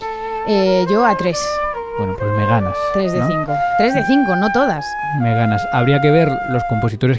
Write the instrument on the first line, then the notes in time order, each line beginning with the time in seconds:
flute
0.00 A4
0.65 A#4
0.85 C5
1.31 D5
1.74 A#4
2.19 C5
2.59 D5
3.03 D#5
3.46 F5
3.88 G5
4.76 G#5
5.19 F5